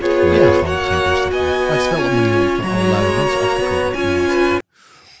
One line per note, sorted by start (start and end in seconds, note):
0.00 0.65 B3
0.00 0.63 F4
0.00 0.64 G#4
0.00 0.66 C#5
0.63 1.31 A#3
0.63 1.95 F#4
0.63 1.30 C#5
0.63 1.30 F#5
1.30 1.97 B3
1.30 1.96 D#5
1.30 2.62 G#5
1.95 2.62 C#4
1.95 2.61 F4
1.95 4.27 C#5
2.62 2.95 F#3
2.62 3.95 F#4
2.62 3.93 A#5
2.96 3.27 G#3
3.27 3.60 A#3
3.60 3.93 B3
3.93 4.60 C#4
3.93 4.60 F4
3.93 4.59 G#5
4.27 4.60 B4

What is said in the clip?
En dan Ja. heb je gewoon geen booster gehad. Maar het is wel een manier om van alle luie mensen af te komen in de maatschappij.